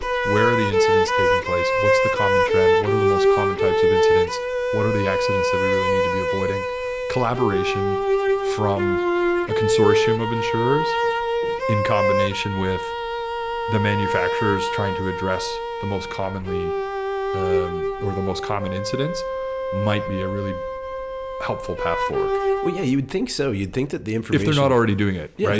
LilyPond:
\new Staff \with { instrumentName = "violin" } { \time 4/4 \tempo 4 = 84 b'4 a'8 b'8 c''4 b'8 a'8 | g'4 a'4 b'2~ | b'2~ b'16 g'4.~ g'16~ | g'16 f'4 a'4 ais'4.~ ais'16~ |
ais'16 c''4 ais'2~ ais'8.~ | ais'2. g'4~ | g'2 c''2~ | c''2~ c''8 b'8 g'4 | }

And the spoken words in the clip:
where are the incidents taking place? What's the common trend? What are the most common types of incidents? What are the accidents that we really need to be avoiding? Collaboration from a consortium of insurers in combination with the manufacturers trying to address the most commonly um, or the most common incidents might be a really helpful path forward. Well, yeah, you would think so. You'd think that the information, if they're not already doing it, yeah, right?